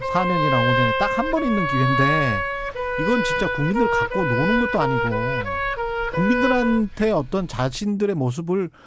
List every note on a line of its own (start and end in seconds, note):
0.00 1.35 C5
1.35 2.72 C#5
2.75 3.73 B4
3.73 4.08 A#4
4.10 4.78 B4
4.78 5.10 A#4
5.10 5.44 B4
5.44 5.76 C#5
5.76 6.11 A#4
6.12 6.81 B4